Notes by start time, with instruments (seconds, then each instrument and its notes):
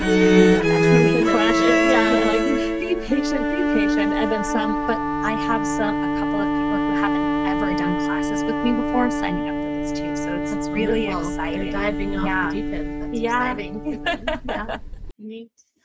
0.00 cello F#3, viola D#4, violin A4 F#5
0.59 cello E3, viola E4, violin G#4 G#5
1.23 cello A3, violin C#5 E5
2.77 violin F#5
3.07 viola D4, cello D4, violin A4
4.90 cello D3